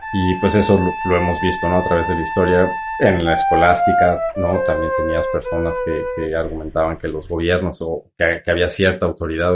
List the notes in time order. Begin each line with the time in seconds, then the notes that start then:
0.00 A5
3.23 G5
3.69 F5
4.10 E5
4.33 D5
4.53 C5
5.43 B4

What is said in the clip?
Y pues eso lo, lo, hemos visto, ¿no? A través de la historia. En la escolástica, ¿no? También tenías personas que, que argumentaban que los gobiernos o que, que, había cierta autoridad